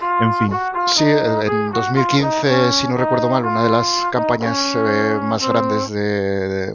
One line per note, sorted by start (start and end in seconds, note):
0.00 0.49 F4
0.51 0.74 F#4
0.74 0.96 F4
0.96 1.45 D#4
1.46 1.70 G#4
1.72 1.95 F#4
1.95 2.20 F4
2.21 2.46 D#4
2.46 2.95 C#4
2.95 3.43 D#4
3.43 4.14 F4
4.14 4.39 D#4
4.44 5.40 C#4
5.40 5.89 C4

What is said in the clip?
En fin. Sí, en 2015, si no recuerdo mal, una de las campañas eh, más grandes de,